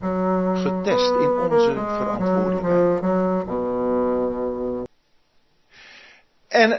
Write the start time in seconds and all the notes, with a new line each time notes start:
0.02 F#3
0.88 B3
1.49 A#3
1.75 G#3
2.18 F#3
2.62 F3
3.01 F#3
3.46 B2